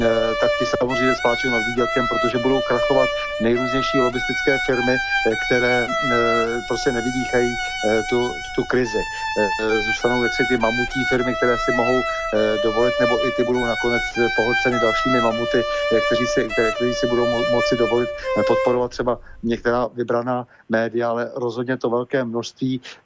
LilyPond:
\new Staff \with { instrumentName = "violin" } { \time 4/4 \tempo 4 = 102 d''4. e''8 fis''4 e''4 | d''2 e''4 fis''4 | g''4 fis''4 e''4 fis''4~ | fis''2. a''4~ |
a''8 g''8 fis''4 g''8 fis''8 e''4~ | e''4 d''2 fis''4 | g''4 e''4 d''2 | e''8 d''2~ d''8 c''4 | }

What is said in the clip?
tak ti samozřejmě spláčují nad výdělkem, protože budou krachovat nejrůznější lobistické firmy, které prostě nevydýchají tu, tu krizi. Zůstanou jaksi ty mamutí firmy, které si mohou dovolit, nebo i ty budou nakonec pohlceny dalšími mamuty, kteří si, které, kteří si budou mo- moci dovolit podporovat třeba některá vybraná média, ale rozhodně to velké množství